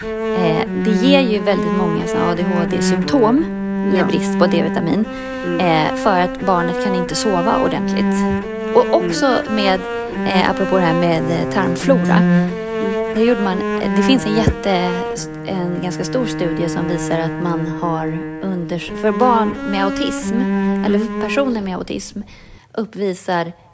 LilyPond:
\new Staff \with { instrumentName = "cello" } { \time 4/4 \tempo 4 = 89 a4 fis4 gis4 a8 g8 | fis8 d8 g2~ g8 c'8~ | c'4. b4 c'4 g8~ | g8 a4 d'8 c'8 ais8 g8 c'8~ |
c'8 c4 f4 a4 ais8 | gis8 g8 dis8 ais4 dis4.~ | dis1 | gis4 cis'4 g4 gis4 | }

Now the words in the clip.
eh, det ger ju väldigt många ADHD-symptom med Ja. brist på D-vitamin. Eh, för att barnet kan inte sova ordentligt. Och också med, eh, apropå det här med eh, tarmflora, eh, Där gjorde man, det finns en, jätte, en ganska stor studie som visar att man har under, för barn med autism, eller personer med autism, uppvisar